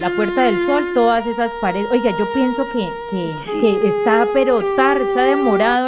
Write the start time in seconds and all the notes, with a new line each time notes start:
0.00 F4
1.17 A#4
3.45 G#4
4.60 G4